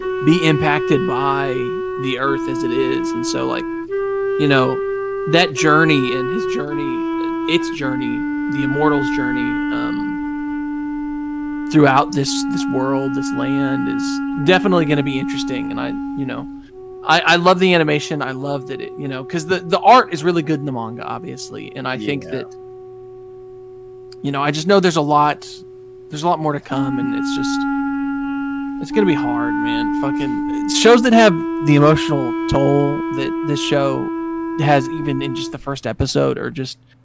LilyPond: \new Staff \with { instrumentName = "clarinet" } { \time 4/4 \tempo 4 = 54 fis'2 e'4. g'8~ | g'4 fis'4 e'4 d'4~ | d'2. cis'4~ | cis'2. fis'4~ |
fis'1~ | fis'1 | cis'2 d'2 | e'1 | }